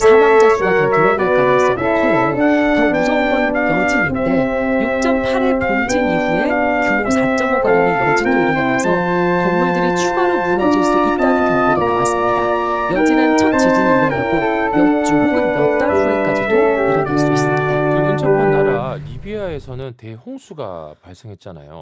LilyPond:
<<
  \new Staff \with { instrumentName = "trumpet" } { \time 4/4 \tempo 4 = 102 e''4 fis''8 e''8 d''4 e''4 | fis''4 g''4 f''4 e''4~ | e''4. f''8 g''4 f''4 | e''4 f''4 g''4 a''4~ |
a''2 ais''4 a''4 | ais''2 g''4 a''4 | g''4 fis''2 e''4~ | e''4 d''2 b'4 | }
  \new Staff \with { instrumentName = "flute" } { \time 4/4 cis''2 b'4 a'4~ | a'4 g'2.~ | g'1~ | g'4 a'4 ais'8 c''4.~ |
c''2 d''4 dis''4 | d''2 ais'4 c''4 | ais'8 a'4. b'2 | a'8 g'8 fis'2 g'4 | }
  \new Staff \with { instrumentName = "horn" } { \time 4/4 a'4 ais'4 fis'4 e'4 | d'2. c'4~ | c'2 d'2 | c'4. f'4 e'8 f'4~ |
f'1~ | f'2 dis'2 | e'4 d'2. | cis'4 d'2. | }
  \new Staff \with { instrumentName = "tuba" } { \time 4/4 a4 fis4 b4 cis'4 | d'4 b2 c'4~ | c'2 b2 | c'4 a4 c'4 f4~ |
f4 f'4 d'4 c'4 | ais2 dis'4 c'4 | cis'4 d'4 b8 a8 g4 | a4 d2 g4 | }
>>